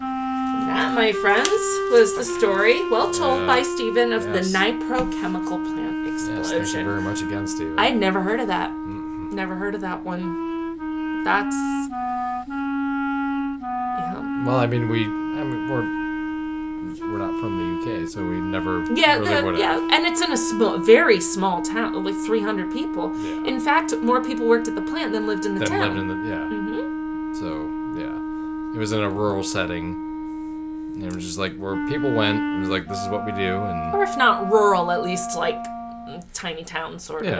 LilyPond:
\new Staff \with { instrumentName = "clarinet" } { \time 4/4 \tempo 4 = 53 c'4 g'4 f'2 | dis'1~ | dis'4 e'8 dis'8 cis'8 b8 cis'4 | b8 cis'8 dis'2 e'4 |
dis'4 e'2 dis'4~ | dis'1~ | dis'1 | d'4 ais2. | }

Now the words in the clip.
And that, my friends, was the story, well told Yeah. by Stephen, of Yes. the Nypro chemical plant Yes, explosion. thank you very much again, Steven. I'd never heard of that. Never heard of that one. That's yeah. Well, I mean, we, I mean, we're, we're not from the UK, so we never Yeah, really the- yeah, and it's in a small, very small town, like 300 people. Yeah. In fact, more people worked at the plant than lived in the That town. lived in the yeah. Mm-hmm. So yeah, it was in a rural setting, and it was just like where people went. It was like this is what we do, and or if not rural, at least like mm, tiny town sort Yeah.